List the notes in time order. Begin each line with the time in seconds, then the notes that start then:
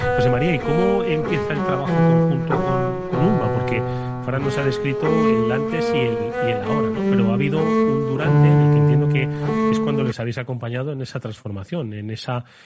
0.00 B3
0.61 A#3
1.27 G#3
1.57 F#3
1.88 E3
2.55 F#3
3.14 B2
4.41 G#3
5.07 A3
5.70 A#3
6.32 B3
6.64 A3
6.94 G3
7.59 A3
8.23 D3
9.46 A3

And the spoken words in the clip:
José María, ¿y cómo empieza el trabajo conjunto con, Ulma? Porque Fran nos ha descrito el antes y el, y el ahora, ¿no? Pero ha habido un durante en el que entiendo que es cuando les habéis acompañado en esa transformación, en, esa,